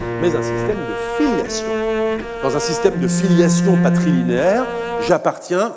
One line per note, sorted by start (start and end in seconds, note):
0.00 0.71 A#2
0.72 1.45 A#3
1.46 2.19 A3
2.21 2.91 A#3
2.91 4.37 F3
4.41 5.11 A#3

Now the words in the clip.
mais un système de filiation. Dans un système de filiation patrilinéaire, j'appartiens